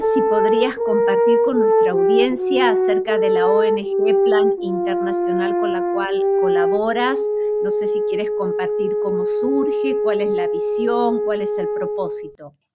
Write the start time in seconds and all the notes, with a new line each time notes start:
0.00 A4
0.76 A#4
1.52 A4
1.90 G4
2.30 F#4
3.05 A4
3.81 G4
4.57 F4
6.06 G4
6.83 G#4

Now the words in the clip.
si podrías compartir con nuestra audiencia acerca de la ONG Plan Internacional con la cual colaboras. No sé si quieres compartir cómo surge, cuál es la visión, cuál es el propósito.